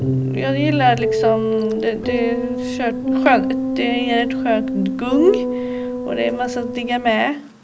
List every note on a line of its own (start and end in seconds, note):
0.00 0.98 C3
0.98 1.99 A3
2.03 3.03 B3
3.03 5.06 C4
5.06 7.10 B3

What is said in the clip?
jag gillar liksom, det, det, kört, skön, det ger ett skönt gung. Och det är massa att digga med.